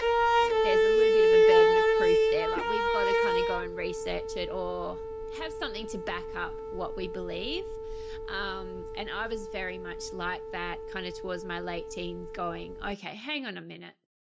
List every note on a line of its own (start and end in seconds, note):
0.00 0.50 A#4
0.50 2.57 A4
2.59 3.61 A#4
3.61 12.92 A4